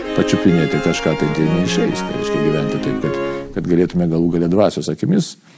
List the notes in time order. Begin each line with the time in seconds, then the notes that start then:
0.00 C4 D#4 G#4 D#5
0.46 C#4 F5
0.72 C4
0.94 A#3 A#4
1.18 G#3
1.38 F#3 D#5
1.64 F3 G#4 G#5
1.76 F5
1.88 F#3 A#4 D#5
2.09 G#3 G#4
2.56 G#2 C4
2.81 F#4
3.01 C#3 G#3 F4 C#5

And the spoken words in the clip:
pačiupinėti kažką, tai tai neišeis. Tai reiškia gyventi taip, kad, kad galėtume galų galę dvasios akimis